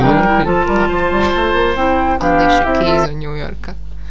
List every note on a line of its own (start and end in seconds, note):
0.00 0.44 G3
0.00 0.23 D4
0.00 0.45 A#4
0.00 0.44 G5
0.24 0.44 E4
0.44 0.66 F3
0.44 1.75 F4
0.44 0.65 A4
0.44 1.75 A5
0.65 0.89 G3
0.65 0.87 A#4
0.88 1.11 F3
0.88 2.19 C5
1.11 1.33 G3
1.36 1.53 A3
1.53 1.75 A#3
1.75 2.19 C4
1.75 2.18 E4
1.75 2.19 G5
2.18 2.63 B3
2.18 2.62 D4
2.18 2.84 G4
2.18 2.64 F5
2.62 3.06 C4
2.62 2.84 E4
2.62 3.06 E5
2.84 3.06 F4
2.84 3.06 A4